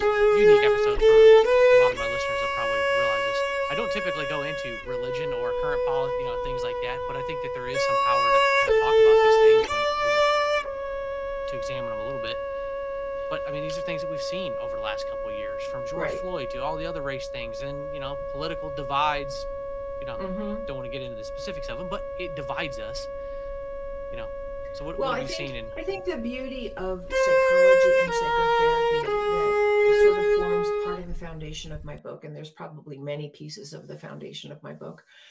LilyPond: \new Staff \with { instrumentName = "violin" } { \time 4/4 \tempo 4 = 62 gis'4 a'8 b'8 cis''2~ | cis''4 b'2. | cis''4 a'4 d''4 cis''4~ | cis''1~ |
cis''1~ | cis''1~ | cis''1 | c''4 ais'4 gis'2 | }